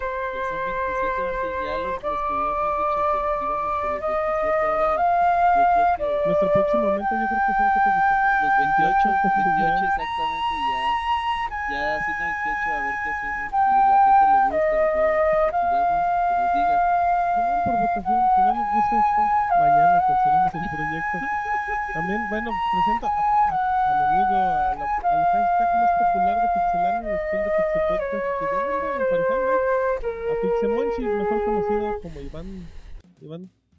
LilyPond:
\new Staff \with { instrumentName = "flute" } { \time 4/4 \tempo 4 = 60 c''2 d''2 | dis''4 f''4 d''4 g''4~ | g''2 ais''4. gis''8~ | gis''4. g''4 dis''4 f''8~ |
f''2 fis''8 gis''4 f''8 | fis''8 gis''2 ais''8 gis''8 fis''8~ | fis''8. gis''16 f''2 dis''4 | cis''4 c''4 ais'4 gis'4 | }